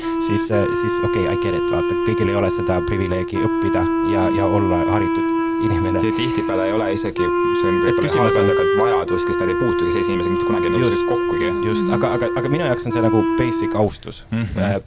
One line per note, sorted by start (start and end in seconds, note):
0.00 0.48 E4
0.48 3.31 F4
3.31 7.12 E4
7.14 8.08 F4
8.08 9.03 G4
9.04 12.85 F4
12.87 13.82 E4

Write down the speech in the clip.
siis, siis okei okay,, I get it, vaata, kõigil ei ole seda privileegi õppida ja, ja olla haritud inimene ja tihtipeale ei ole isegi, see on võib-olla halb öelda, aga vajadus, kes nad ei puutugi sellise inimesega mitte kunagi nagu Just. sellest kokkugi. just, aga, aga, aga minu jaoks on see nagu basic austus mm. Mhm. -hmm.